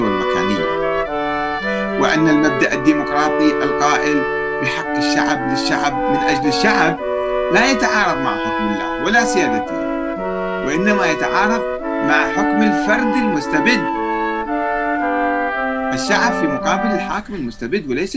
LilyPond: <<
  \new Staff \with { instrumentName = "flute" } { \time 4/4 \tempo 4 = 112 d''4. e''8 fis''4 e''4~ | e''4 d''2.~ | d''4 fis''4 g''8 fis''8 g''4 | fis''4 d''4 dis''4 gis''4~ |
gis''4 fis''4 e''2 | dis''2 e''4 fis''4 | gis''4 a''2 f''4~ | f''4 e''4 d''2 | }
  \new Staff \with { instrumentName = "oboe" } { \time 4/4 b'4. cis''8 d''2 | cis''4 a'2.~ | a'2. b'4 | cis''4 b'2.~ |
b'2. ais'4 | b'2 a'2 | b'4 a'4 cis''4 a'4 | g'2 a'4 g'4 | }
  \new Staff \with { instrumentName = "clarinet" } { \time 4/4 fis'4 g'4 a'4 b'8 g'8 | e'8 fis'16 g'16 fis'2.~ | fis'4 d'4 e'4 d'4 | cis'4 fis'2 e'4~ |
e'4 d'4 e'4 fis'4~ | fis'2 e'4 d'4~ | d'4 e'2 d'4~ | d'4 c'2 b4 | }
  \new Staff \with { instrumentName = "bassoon" } { \time 4/4 b4 e4 d4 g4 | a4 d2.~ | d4 d'4 cis'4 b4 | ais4 b2 e'4~ |
e'4 b4 cis'4 fis4 | b2 cis'4 d'4 | b4 cis'4 a4 d'4 | b4 c'4 fis4 g4 | }
>>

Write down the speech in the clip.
والمكانية. وأن المبدأ الديمقراطي القائل بحق الشعب للشعب من أجل الشعب لا يتعارض مع حكم الله ولا سيادته وإنما يتعارض مع حكم الفرد المستبد. الشعب في مقابل الحاكم المستبد وليس